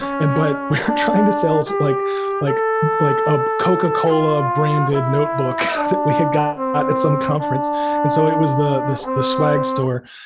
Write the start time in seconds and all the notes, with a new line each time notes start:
0.00 C#4
0.87 D4
1.66 G4
2.46 A4
4.09 F4
4.93 E4
5.75 D4
6.56 C4
7.38 D4
9.04 C4